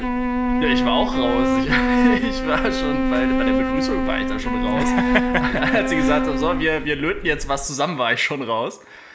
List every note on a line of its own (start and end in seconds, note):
0.00 1.11 B3
1.12 1.67 C4
1.68 2.20 B3
2.20 4.42 C4
4.43 5.55 B3
5.56 6.67 C4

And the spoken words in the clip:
Ja, ich war auch raus. Ich, ich war schon bei, bei der Begrüßung war ich da schon raus. Als sie gesagt haben, so, wir, wir löten jetzt was zusammen, war ich schon raus.